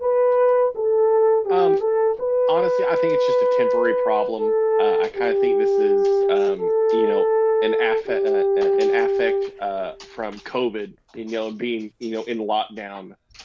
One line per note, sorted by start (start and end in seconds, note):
0.00 0.73 B4
0.75 1.45 A4
1.45 1.80 G4
1.80 2.17 A4
2.19 4.37 B4
4.37 5.10 A4
5.14 6.58 G4
6.58 8.04 A4
8.05 9.52 G4